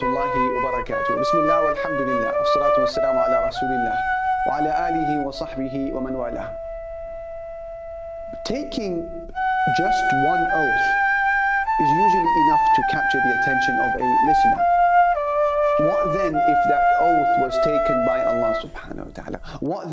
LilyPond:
\new Staff \with { instrumentName = "flute" } { \time 4/4 \tempo 4 = 103 b'4. cis''8 d''4 cis''4 | d''4 e''4 fis''2~ | fis''4 e''2.~ | e''1 |
fis''2 g''2 | a''4 ais''8 a''8 g''2 | a''8 g''8 f''4 d''2 | f''2 e''2 | }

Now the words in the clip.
الله وبركاته بسم الله والحمد لله والصلاة والسلام على رسول الله وعلى آله وصحبه ومن والاه Taking just one oath is usually enough to capture the attention of a listener. What then if that oath was taken by Allah subhanahu wa ta'ala? What